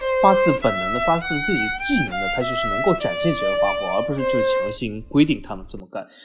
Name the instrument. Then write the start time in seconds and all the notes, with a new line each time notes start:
violin
0.00 C5
0.62 E5
1.20 F#5
1.79 G5
2.11 F5
2.40 E5
3.00 D5
4.18 C5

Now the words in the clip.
发自本能的、发自自己技能的，他就是能够展现这个花活，而不是就强行规定他们这么干